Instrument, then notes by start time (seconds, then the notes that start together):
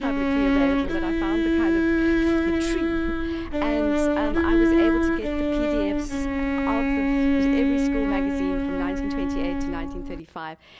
viola
0.00 C#4
0.89 E4
3.51 D4
4.34 E4
5.22 D4
6.08 C#4